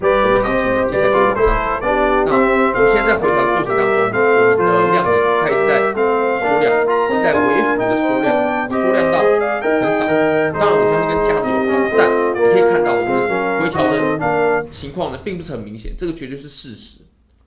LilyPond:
<<
  \new Staff \with { instrumentName = "trumpet" } { \time 4/4 \tempo 4 = 131 d''4 dis''4 d''4 c''4 | d''4 e''4 f''4 d''4 | e''4 f''4 c''4 d''4 | e''4 f''2 ais''4 |
gis''4 g''2 dis''4~ | dis''8 f''8 g''2 c''4~ | c''4 dis''2 d''8 ais'8 | f''2 dis''4 f''4 | }
  \new Staff \with { instrumentName = "horn" } { \time 4/4 b'4 c''4 b'4 a'4 | g'2 a'4 f'4 | ais'4 a'2 ais'4~ | ais'4 c''4 ais'2~ |
ais'4. c''8 d''4 c''4~ | c''8 d''8 dis''2 gis'4~ | gis'4 g'4 f'2~ | f'4 ais'4 c''8 a'8 ais'4 | }
  \new Staff \with { instrumentName = "trombone" } { \time 4/4 g'2~ g'8 f'8 e'4 | d'4 c'2 f'4 | g'4 c'4 f'2 | g'4 c'4 d'8 dis'8 f'8 dis'8 |
f'4 dis'4 d'4 g'4 | gis'4 ais'8 gis'8 ais'4 dis'4~ | dis'4. cis'8 c'4 ais4~ | ais8 c'8 cis'4 fis'8 c'8 d'4 | }
  \new Staff \with { instrumentName = "tuba" } { \time 4/4 g4 c'4 g4 a4 | b4 c'4 a4 ais4 | g4 a4 f4 ais4 | g4 a4 ais4. c'8 |
d'4 dis'4 b4 c'4 | gis4 dis'4 dis4 gis4~ | gis4 c'4 a4 ais4~ | ais8 gis8 fis4 dis4 ais4 | }
>>